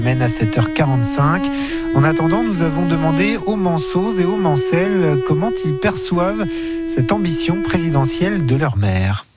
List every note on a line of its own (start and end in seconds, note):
0.00 0.84 D#4
0.84 1.68 C#4
1.68 2.53 E4
2.54 3.38 C#4
3.38 6.12 F#4
6.14 8.66 E4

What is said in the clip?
Maine à 7h45. En attendant, nous avons demandé aux Manceaux et aux Mancelles euh, comment ils perçoivent cette ambition présidentielle de leur maire.